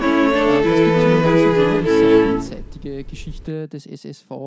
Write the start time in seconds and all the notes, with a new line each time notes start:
0.00 A3 C#4 E4 C#5
0.33 D4 A4
0.63 E3 E4 B4
0.94 B3
1.23 E4 G#4
1.55 D4
1.82 A2 C#4 E4 A4